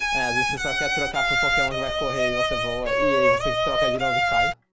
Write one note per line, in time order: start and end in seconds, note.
0.00 0.56 G#5
0.56 1.13 F#5
1.13 1.70 F5
1.70 2.84 D#5
2.86 3.40 C#5
3.40 3.96 D#5
3.99 4.54 F5